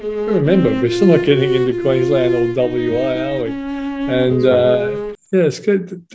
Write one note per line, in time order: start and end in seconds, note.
0.00 0.43 G#3
0.45 0.85 C4
0.85 1.27 F4
1.27 1.69 F#4
1.71 2.56 F4
2.58 3.44 D#4
3.44 4.27 C#4
4.27 5.13 G#3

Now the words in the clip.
Remember, we're still not getting into Queensland or WA, are we? And uh, yeah, it's good.